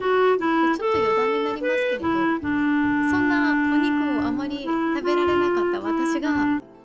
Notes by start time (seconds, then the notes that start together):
0.00 F#4
0.38 E4
0.79 A4
1.60 B4
2.00 E4
2.40 D4
4.63 E4
5.00 F4
5.80 E4
6.20 D4